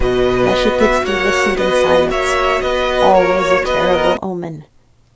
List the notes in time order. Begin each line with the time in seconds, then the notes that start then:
0.00 B2 F#4 B4 D#5
0.50 B3
0.79 E5
1.03 A#3 C#5 F#5
1.56 B3 B4 D#5
2.09 A#3 C#5 E5
2.61 B3 B4 D#5
3.10 A#3 A#4 C#5
3.38 C#5
3.64 B3 B4 D#5
3.91 A#4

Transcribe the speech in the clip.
Leschetizky listened in silence, always a terrible omen.